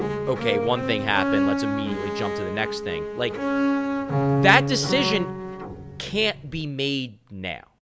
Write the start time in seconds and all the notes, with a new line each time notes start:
0.00 G#3
0.39 A#3
0.73 C4
1.11 C#4
1.85 G#3
3.36 C#4
4.09 C#3
4.86 F#3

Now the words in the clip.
okay, one thing happened, let's immediately jump to the next thing. Like that decision can't be made now.